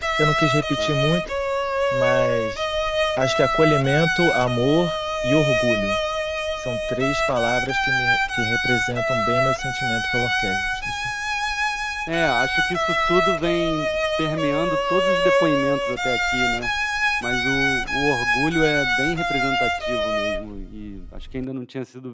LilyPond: \new Staff \with { instrumentName = "violin" } { \time 4/4 \tempo 4 = 94 e''4 dis''4 cis''2 | dis''4 e''4 fis''4 dis''4~ | dis''2. e''8 fis''8 | g''4 fis''4 e''4 fis''4~ |
fis''4 gis''2 fis''4 | e''4 dis''4. cis''4.~ | cis''4 f''4 gis''4 fis''4 | gis''4 fis''4 f''4 dis''4 | }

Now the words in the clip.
Eu não quis repetir uhum. muito, mas acho que acolhimento, amor e orgulho são três palavras que me que representam bem o meu sentimento pela orquestra. Assim. É, acho que isso tudo vem permeando todos os depoimentos até aqui, né? Mas o, o orgulho é bem representativo mesmo e acho que ainda não tinha sido